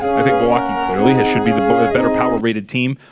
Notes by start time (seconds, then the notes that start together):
0.00 C#4 G#4 F5
0.27 B3
0.45 A#3 A#4 F#5
0.95 C4 D#4 G#4
1.45 C#4 F5
1.90 C4 D#4 D#5